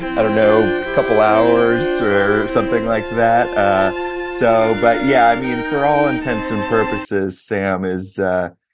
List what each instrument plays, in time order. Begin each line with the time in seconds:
0.00 cello C4, viola E4, violin C5 G5
0.41 cello D4, viola F4
0.84 cello E4, viola G4
1.25 cello C4, viola E4
1.63 cello D4, viola F4
2.06 cello E4, viola G4
2.47 cello C4, viola E4
2.91 cello F4, viola F4, violin A5
4.57 cello D4, violin A#4 F5
5.41 cello D#4, viola D#4, violin G5
6.21 cello C4, violin C5 A5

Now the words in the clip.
I don't know, a couple hours or something like that. Uh, so, but yeah, I mean, for all intents and purposes, Sam is, uh,